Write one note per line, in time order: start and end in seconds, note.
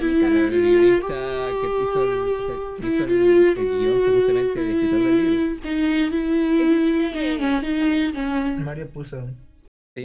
0.00 0.51 E4
0.51 1.01 F4
1.01 2.79 G4
2.82 3.08 E4
3.08 3.55 F4
3.55 4.56 F#4
4.56 5.58 E4
5.64 6.11 D#4
6.11 7.13 E4
7.13 7.38 D#4
7.38 7.62 C#4
7.62 8.13 D#4
8.13 8.64 C#4